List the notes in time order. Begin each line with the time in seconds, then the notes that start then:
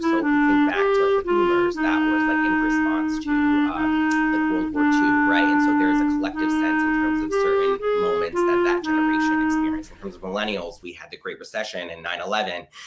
0.00 E4
0.21 D4
0.73 G4
1.24 F4
1.73 D#4
3.23 D4
3.73 D#4
4.71 D4
6.32 D#4
7.28 G4
7.79 G#4
8.32 F4
8.81 D#4